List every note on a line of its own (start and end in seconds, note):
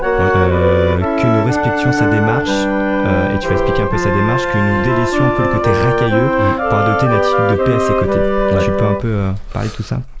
0.00 0.50 A#3
0.00 0.98 F#4
0.00 0.50 C#5
0.00 0.49 F#5
0.49 0.98 B3
0.49 0.99 B4
0.49 0.98 D5
0.98 1.46 C#4
0.98 1.47 E4
0.98 2.45 A4
0.98 1.46 E5
1.46 1.95 D4
1.46 3.42 D4
1.46 2.44 F#5
1.95 2.43 D3
2.45 3.41 G3
2.45 3.41 B4
2.45 3.91 G5
3.41 3.89 E3
3.41 3.91 G4
3.41 5.11 C5
3.89 4.37 F3
3.89 6.09 F4
3.89 5.62 A5
4.39 4.86 F4
4.86 5.11 E4
5.11 5.35 D4
5.11 6.09 D5
5.36 5.61 C4
5.62 6.09 A#3
5.62 6.56 G5
6.09 7.06 C4
6.09 6.58 E4
6.09 6.58 C5
6.56 7.09 A4
6.56 7.55 D5
6.56 7.05 F5
7.05 7.57 B3
7.05 9.04 G4
7.05 7.29 G5
7.30 7.55 F5
7.56 8.04 C4
7.56 8.06 C5
7.56 8.04 D#5
8.04 9.01 G3
8.04 9.04 B4
8.04 9.02 D5